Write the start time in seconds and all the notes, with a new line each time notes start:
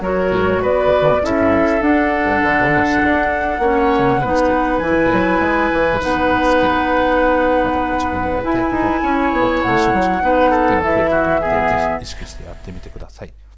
0.00 F#3 F#4 A#4 C#5
0.61 B3 B4 D5
1.21 C#4 E4 A4 E5
1.80 D4 F#5
2.42 D3
3.03 D4
3.58 A#3 C#4 C#5
4.20 B3 D#4 B4
4.78 E3 E4 G#5
5.12 F#3
5.40 G#3
5.72 E3
6.00 B3 D#4 F#5
8.42 E4 G#5
8.70 D#4
9.02 C#4 C#5
9.32 B3
9.62 A3 F#5
9.93 F#3
10.21 B3 D#4 B4
10.50 A4
10.80 E3 E4 E5
11.10 F#4
11.40 B3 G#4